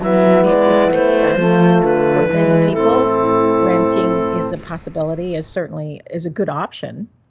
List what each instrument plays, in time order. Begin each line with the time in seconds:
0.00 cello F#3, trombone B3, horn E4, clarinet E5
0.44 cello G#3, clarinet D5
0.90 cello A3, clarinet C5
1.36 cello F3, trombone A3, horn F4
1.83 cello D3, clarinet B4
2.27 cello E3, trombone G#3, horn E4
2.73 cello A2, trombone C4, clarinet A4